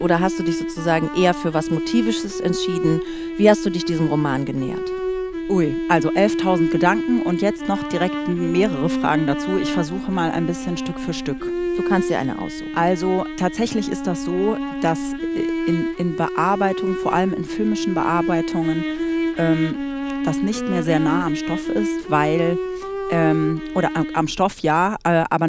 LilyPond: \new Staff \with { instrumentName = "viola" } { \time 4/4 \tempo 4 = 79 e'4 d'4 e'4 fis'4 | e'2 fis'4 e'4~ | e'2 d'4 c'4 | d'4 c'2 f'4 |
dis'2 cis'2 | e'4 fis'2 e'4~ | e'8 dis'8 e'8 dis'8 cis'4 b8 cis'8 | dis'8 e'8 fis'4 g'4 dis'4 | }